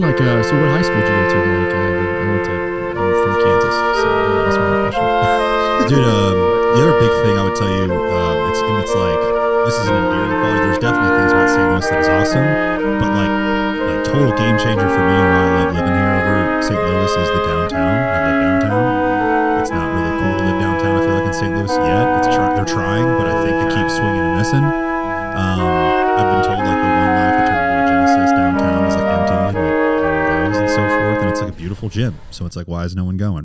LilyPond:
<<
  \new Staff \with { instrumentName = "flute" } { \time 4/4 \tempo 4 = 61 c''2. d''4 | dis''4 f''8 dis''8 d''2 | c''4 d''4 c''4 ais'4 | dis''4 ais'4 c''4 cis''4 |
dis''2 e''4 fis''4 | gis''2 fis''4 gis''4~ | gis''2 fis''4 gis''8 fis''8 | f''4 dis''4 cis''4 c''4 | }
  \new Staff \with { instrumentName = "oboe" } { \time 4/4 a'2. ais'4~ | ais'4 c''4 ais'2 | c''4. ais'4 a'8 f'4 | g'8 gis'8 ais'4. gis'8 g'4 |
gis'4 c''4 gis'4 b'4~ | b'1~ | b'2 c''8 ais'8 gis'4~ | gis'4 ais'4 gis'8 g'8 gis'4 | }
  \new Staff \with { instrumentName = "clarinet" } { \time 4/4 f'1 | g'4 f'2.~ | f'2 dis'4 d'4 | dis'2. cis'4 |
c'8 dis'8 gis'4 cis'4 dis'4 | e'2 dis'4 e'4~ | e'2 fis'4 dis'4 | cis'4. ais8 dis'2 | }
  \new Staff \with { instrumentName = "bassoon" } { \time 4/4 f2. ais4 | a8 g8 a4 ais2 | a4 ais4 f4 ais,4 | dis8 f8 g4 gis4 ais4 |
c'4 gis4 cis'4 b8 a8 | gis8 fis8 e4 b4 e4~ | e4 e'4 dis'4 c'4 | cis'4 g4 dis4 gis4 | }
>>